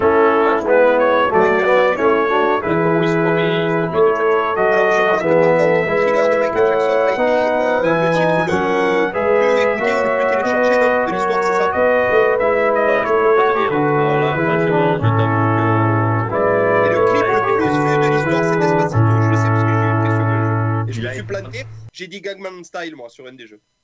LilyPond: <<
  \new Staff \with { instrumentName = "trumpet" } { \time 4/4 \tempo 4 = 92 a'4 b'8 cis''8 d''4 cis''4 | b'2 cis''4 dis''4 | e''2 fis''2 | gis''4 fis''4 e''2 |
dis''4 cis''4 dis''4 e''8 dis''8 | cis''4 b'2 a'4~ | a'4 d''4 cis''4 b'4~ | b'4 a'2. | }
  \new Staff \with { instrumentName = "horn" } { \time 4/4 e'2 fis'4 e'8 fis'8 | gis'2 a'2 | gis'8 a'8 b'4 cis''4 b'4~ | b'4 ais'4 b'4 cis''4 |
b'4 ais'4 b'2 | a'2 gis'4 e'4~ | e'4 b'4. a'4. | gis'4 e'2. | }
  \new Staff \with { instrumentName = "trombone" } { \time 4/4 cis'4 b4 a8 b8 cis'8 d'8 | e'2. fis'4 | b4 e'2 dis'4 | e'8 dis'8 cis'4 gis'4 fis'4~ |
fis'2. e'4~ | e'8 fis'16 g'16 fis'4 e'8 d'8 cis'4~ | cis'4 e'4. fis'16 g'16 fis'4 | e'8 d'8 cis'2. | }
  \new Staff \with { instrumentName = "tuba" } { \time 4/4 a4 gis4 fis4 a4 | e2 a4 fis4 | e4 gis4 a4 b4 | e4 fis4 gis4 ais4 |
b4 fis4 b8 a8 gis4 | a4 d4 e4 a,4~ | a,4 gis4 a4 d4 | e4 a,2. | }
>>